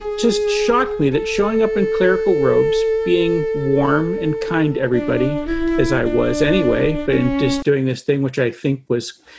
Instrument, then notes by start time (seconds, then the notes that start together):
viola
0.00 G#4
1.12 A4
4.92 D4
5.46 E4
6.03 D4
7.09 C#4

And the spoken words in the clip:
just shocked me that showing up in clerical robes, being warm and kind to everybody, as I was anyway, but in just doing this thing, which I think was,